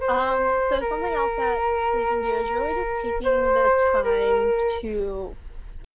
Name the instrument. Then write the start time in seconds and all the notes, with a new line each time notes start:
flute
0.00 C5
0.80 A#4
3.23 C5
4.03 A#4